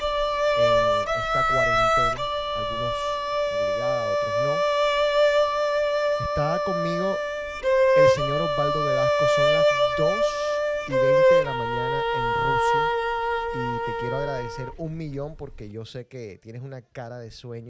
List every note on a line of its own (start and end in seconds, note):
0.00 1.06 D5
1.06 2.15 E5
2.17 7.62 D5
7.63 8.16 C5
8.16 10.89 D5
10.90 11.44 C5
11.44 14.71 A#4